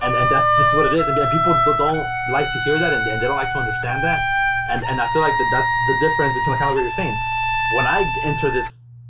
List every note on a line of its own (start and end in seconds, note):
0.00 0.97 D5
0.97 1.93 E5
1.93 3.86 F#5
3.88 4.83 G5
4.83 6.76 A#5
6.76 8.69 A5